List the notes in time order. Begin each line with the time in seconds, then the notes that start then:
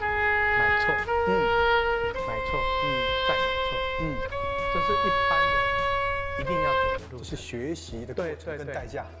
0.00 G#4
1.06 A#4
2.14 C5
4.30 C#5
6.45 C5